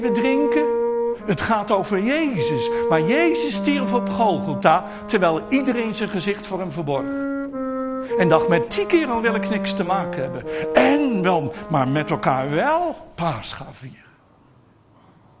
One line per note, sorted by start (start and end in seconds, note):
0.00 1.15 A#3
1.19 2.34 G#3
2.34 3.50 A#3
3.50 4.63 G3
4.63 6.90 G#3
6.90 7.48 C#4
7.51 8.08 C4
8.08 8.65 A#3
8.69 9.24 G#3
9.24 9.82 G3
9.82 10.40 F3
10.41 11.54 D#3
11.54 12.70 G#3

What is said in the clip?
we drinken. Het gaat over Jezus. Maar Jezus stierf op Golgotha, terwijl iedereen zijn gezicht voor hem verborg. En dacht, met die kerel wil ik niks te maken hebben. En wel, maar met elkaar wel vieren.